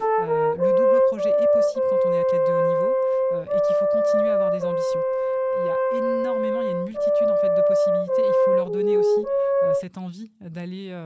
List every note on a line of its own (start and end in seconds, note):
0.00 0.27 A4
0.27 0.56 A#4
0.58 1.16 C5
1.17 1.74 D5
1.74 3.46 C5
3.46 4.60 D5
4.60 6.91 C5
6.94 8.07 D5
8.07 8.65 C5
8.65 9.23 G#4
9.23 9.81 C#5